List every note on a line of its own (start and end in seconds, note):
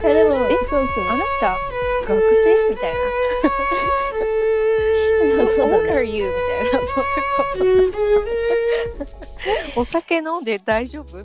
0.00 0.32 A4
0.32 0.66 B4
0.67 1.70 C#5
1.70 2.04 B4
2.06 2.75 A4
2.76 3.42 B4
3.42 4.11 C#5
4.11 6.18 A4
6.19 6.87 B4
6.87 7.54 C#5
7.54 7.89 F#4
7.93 8.25 G#4
8.25 8.94 A#4